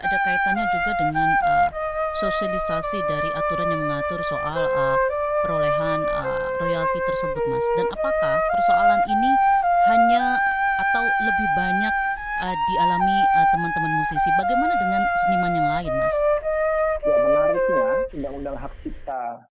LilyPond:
\new Staff \with { instrumentName = "flute" } { \time 4/4 \tempo 4 = 106 g''4 f''4 g''8 f''8 dis''4~ | dis''4 d''2. | c''4 d''2 c''4~ | c''4 ais'4 dis''4 f''4 |
g''4 f''4 g''2~ | g''4. gis''8 ais''4 g''4 | gis''4 g''8 f''2~ f''8 | dis''8 d''8 dis''4 d''4 c''4 | }